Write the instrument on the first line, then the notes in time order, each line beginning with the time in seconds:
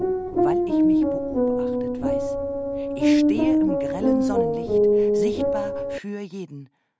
tuba
0.00 F#4
0.36 F4
0.68 D#4
1.01 C#4
1.34 B3
2.02 C#4
3.00 D4
3.37 D#4
3.66 C#4
4.02 C4
4.33 A#3
4.67 G#3
5.37 C#4